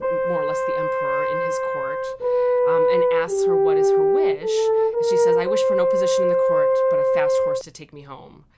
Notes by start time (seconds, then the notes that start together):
0.00 C5
2.20 B4
3.27 G4
4.41 A4
4.93 A#4
5.43 C5